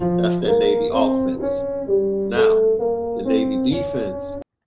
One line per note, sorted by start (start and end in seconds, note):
0.00 0.45 F3
0.47 0.92 A#3
0.92 1.38 C4
1.40 1.87 C#4
1.87 2.33 G3
2.34 2.79 A3
2.79 3.24 A#3
3.24 3.71 C4
3.71 4.41 C#4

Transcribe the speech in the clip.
That's that Navy offense. Now, the Navy defense,